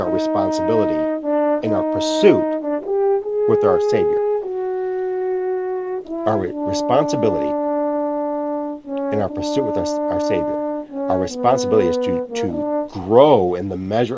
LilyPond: \new Staff \with { instrumentName = "horn" } { \time 4/4 \tempo 4 = 149 dis'2. d'4 | dis'2~ dis'8 d'8 g'4 | gis'2. fis'4~ | fis'2. e'4 |
d'1~ | d'2 cis'4 d'4~ | d'2. cis'4 | b2~ b8 ais8 d'4 | }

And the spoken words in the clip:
our responsibility in our pursuit with our Savior. Our responsibility in our pursuit with our, our Savior our responsibility is to, to grow in the measure